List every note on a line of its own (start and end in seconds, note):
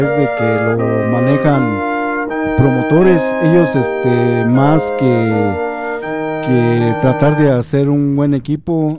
0.00 0.75 A#3
0.00 0.38 A#4
0.00 0.76 D5
0.00 0.76 F5
0.38 0.75 G#4
0.75 1.50 C4
0.75 1.52 G4
0.75 1.52 C5
0.75 1.51 D#5
1.51 2.26 D4
1.51 2.27 F4
1.51 3.02 A#4
1.51 2.26 F5
2.26 3.01 D#4
2.26 5.28 D#4
2.26 3.00 G5
3.00 3.76 C4
3.00 3.75 C5
3.00 3.74 G#5
3.74 4.51 A#3
3.74 4.50 G4
3.74 4.49 G5
4.51 5.28 G#3
4.51 5.26 C5
4.51 6.01 F5
5.27 6.03 A#3
5.27 6.01 D4
5.27 7.52 A#4
6.01 7.53 D#3
6.01 6.76 D#4
6.01 7.51 G5
6.78 7.53 D4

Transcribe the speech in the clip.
es de que lo manejan promotores, ellos este más que que tratar de hacer un buen equipo